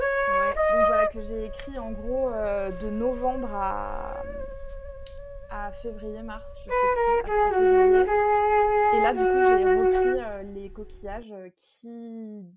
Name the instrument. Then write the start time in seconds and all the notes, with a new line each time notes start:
flute
0.00 C#5
0.55 D#5
1.07 C#5
6.69 B4
6.95 A#4
7.27 G#4
7.50 F#4
8.06 G#4
9.12 F#4